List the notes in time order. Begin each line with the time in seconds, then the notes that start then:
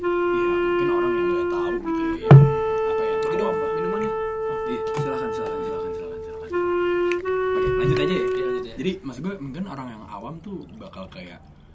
0.00 F4
1.82 E4
2.18 A4
6.50 F4
7.22 F#4